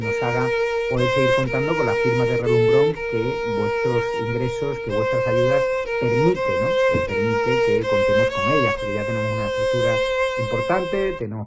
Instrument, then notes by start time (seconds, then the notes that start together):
violin
0.00 A#4
0.96 C5
1.46 A#4
2.45 A4
2.95 A#4
4.89 C5
5.85 A#4
6.34 C5
7.07 A#4
7.82 C5
8.30 C#5
8.76 C5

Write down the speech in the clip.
nos haga poder seguir contando con las firmas de relumbrón que vuestros ingresos, que vuestras ayudas permite, ¿no? permite que contemos con ellas, porque ya tenemos una estructura importante, tenemos